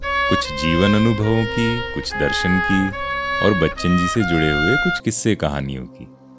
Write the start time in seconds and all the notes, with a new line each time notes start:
0.02 C#5
0.44 C5
1.22 A#4
2.10 G#4
2.92 C#5
3.76 D#5
4.19 F5